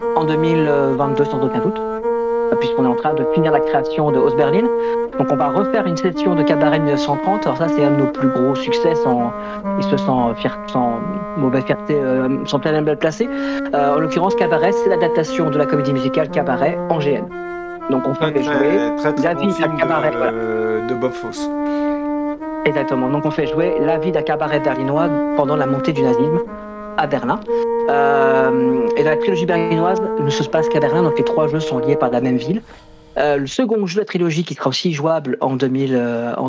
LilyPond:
\new Staff \with { instrumentName = "bassoon" } { \time 4/4 \tempo 4 = 59 ais4 a4 ais4 dis4 | ais4 c'4 d'4 dis'8 d'8 | c'8 ais8 gis8 g8 gis2~ | gis4 cis'8 c'8 ais4 c'4 |
f4 f'8 e'8 d'4 e'4 | f'4 d'4 dis'4 dis4 | dis'8 d'8 c'8 ais8 gis4 ais4~ | ais4 a4 ais4 dis4 | }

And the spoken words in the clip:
en 2022 sans aucun doute, puisqu'on est en train de finir la création de Osberlin. Donc on va refaire une session de Cabaret 1930. Alors ça, c'est un de nos plus gros succès sans, il se sent fier, sans mauvaise fierté, euh, sans plein belle placée. Euh, en l'occurrence, Cabaret, c'est l'adaptation de la comédie musicale Cabaret en GN. Donc on Très fait jouer très, très, très la bon vie d'un cabaret, de, voilà. de Bob Fosse. Exactement. Donc on fait jouer la vie d'un cabaret berlinois pendant la montée du nazisme à Berlin. Euh, et la trilogie berlinoise ne se passe qu'à Berlin, donc les trois jeux sont liés par la même ville. Euh, le second jeu de la trilogie qui sera aussi jouable en, 2000, euh, en